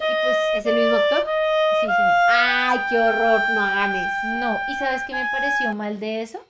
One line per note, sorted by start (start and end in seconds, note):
0.00 0.62 D#5
0.64 1.25 D5
1.25 1.87 D#5
1.87 2.46 F5
2.46 5.09 G5
5.11 5.73 G#5